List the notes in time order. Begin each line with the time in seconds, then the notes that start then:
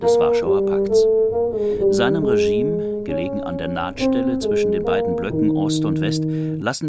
0.01 A#3
0.45 G3
0.89 A3
1.32 A#3
1.52 G#3
1.79 G3
2.20 G#3
3.07 C#4
3.99 C4
4.41 G#3
4.84 A#3
5.29 D#3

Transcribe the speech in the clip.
des Warschauer Pakts. Seinem Regime, gelegen an der Nahtstelle zwischen den beiden Blöcken Ost und West, lassen